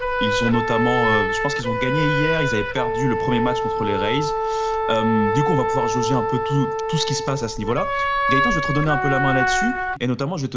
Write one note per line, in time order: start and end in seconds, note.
0.00 0.51 B4
0.51 1.62 A4
1.64 2.75 B4
2.75 7.75 A4
7.75 8.86 C#5
8.87 9.96 F#4